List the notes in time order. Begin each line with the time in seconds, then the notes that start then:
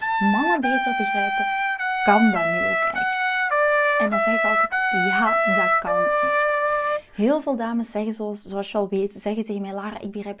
0.00 A5
0.62 G5
1.79 F#5
2.35 E5
2.94 F#5
3.50 D5
4.11 E5
4.71 F#5
5.25 E5
5.86 D5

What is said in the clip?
Mannen beter begrijpen, kan dat nu ook echt? En dan zeg ik altijd, ja, dat kan echt. Heel veel dames zeggen, zoals, zoals je al weet, zeggen tegen mij, Lara, ik begrijp